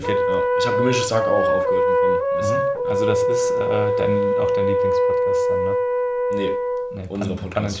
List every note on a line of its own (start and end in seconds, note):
0.02 1.11 B4
1.11 1.65 C#5
1.65 2.20 B4
2.20 2.75 C#5
2.75 7.02 B4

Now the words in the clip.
Okay. Ja. Ich habe gemischtes Tag auch aufgehört irgendwann. Mhm. Also das ist äh, dein, auch dein Lieblingspodcast dann, ne? Nee. Nee, unser Pan Podcast.